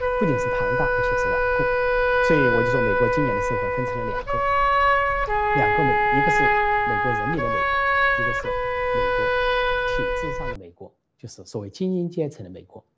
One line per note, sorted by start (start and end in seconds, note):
0.00 4.21 B4
4.26 5.27 C#5
5.27 7.37 G#4
7.37 8.42 C#5
8.43 10.54 B4